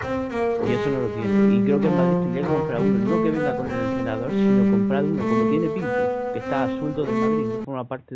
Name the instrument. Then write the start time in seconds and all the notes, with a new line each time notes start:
double bass
0.02 C4
0.30 A#3
0.65 G#3
1.22 G3
1.83 F3
2.47 D#3
2.76 G3
3.06 A3
3.34 B3
3.69 C4
4.27 G3
5.20 A3
5.80 B3
6.40 C4
7.06 A3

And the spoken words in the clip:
Y eso no lo tiene. Y creo que el Madrid tendría que comprar uno, no que venga con el entrenador, sino comprar uno como tiene Pintus, que está a sueldo del Madrid, no forma parte